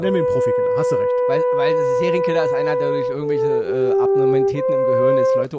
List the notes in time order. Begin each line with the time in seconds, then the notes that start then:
0.00 B4
3.19 A4
3.64 G4
4.54 C5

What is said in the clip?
Nennen wir ihn Profikiller. Hast du recht. Weil, weil ein Serienkiller ist einer, der durch irgendwelche äh, Abnormalitäten im Gehirn jetzt Leute